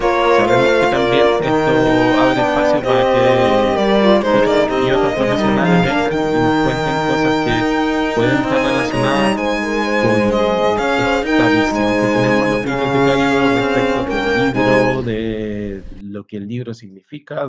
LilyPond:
<<
  \new Staff \with { instrumentName = "violin" } { \time 4/4 \tempo 4 = 128 cis''4 f''4 d''4 g''4~ | g''2 dis''2 | d''4 c''8 d''8 dis''2 | f''4 g''2.~ |
g''2~ g''16 gis''8. ais''4 | gis''2 dis''4 f''4 | g''4 gis''2 f''4~ | f''2 g''4 gis''4 | }
  \new Staff \with { instrumentName = "horn" } { \time 4/4 ais'4 c''4 ais'2~ | ais'8 c''8 d''4 c''2 | ais'4 gis'4 g'4 c''8 ais'8 | gis'8 ais'2.~ ais'8~ |
ais'2 c''4 cis''4 | c''8 ais'8 c''2 cis''8 c''8 | ais'4 c''2 gis'4~ | gis'2 ais'4 c''4 | }
  \new Staff \with { instrumentName = "saxophone" } { \time 4/4 f'2. dis'4~ | dis'4 d'4 g'2~ | g'8 f'8 dis'4. d'8 c'16 d'16 dis'8~ | dis'8 d'8 dis'2.~ |
dis'1~ | dis'2 gis'2 | dis'2. cis'4~ | cis'2. dis'4 | }
  \new Staff \with { instrumentName = "cello" } { \time 4/4 ais4 a4 ais4 dis4 | dis'4 b4 c'2 | g4 gis8 ais8 c'8 ais8 gis8 g8 | f8 ais8 dis2. |
dis'4. d'8 c'8 ais8 gis8 g8 | gis2. cis'4 | dis'4 gis2 cis4 | cis'4 c'4 ais4 gis4 | }
>>